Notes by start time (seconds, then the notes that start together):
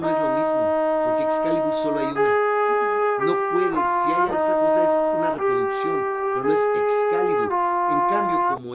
0.02 D#4
2.15 G#4
3.19 G4
3.75 F4
4.30 D#4
5.38 G4
6.43 G#4
7.50 F4